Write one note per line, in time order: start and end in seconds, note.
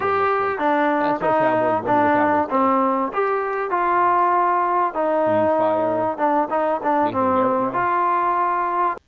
0.00 0.58 G4
0.58 1.20 D4
1.21 1.83 D#4
1.86 2.48 D4
2.50 3.12 C4
3.13 3.70 G4
3.70 4.93 F4
4.93 6.17 D#4
6.17 6.48 D4
6.49 6.80 D#4
6.83 7.12 D4
7.12 7.73 C4
7.73 8.97 F4